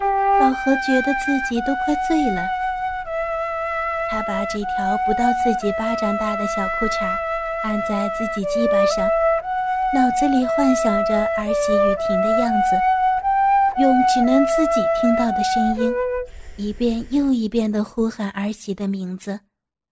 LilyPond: \new Staff \with { instrumentName = "flute" } { \time 4/4 \tempo 4 = 118 g'4 g''2 fis''4~ | fis''2 e''2~ | e''4 fis''2 e''4~ | e''1~ |
e''8 d''4 e''4 fis''4.~ | fis''8 e''2 d''4 e''8~ | e''8 fis''4. g''4 fis''4 | e''2 fis''4 b'4 | }